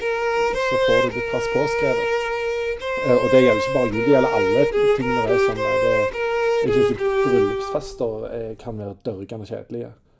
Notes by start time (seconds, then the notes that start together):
0.00 A#4
0.54 C5
1.10 A#4
2.80 C5
3.92 A#4
4.71 G#4
5.01 A#4
5.27 G4
5.56 C5
6.13 A#4
6.66 G#4
6.98 G4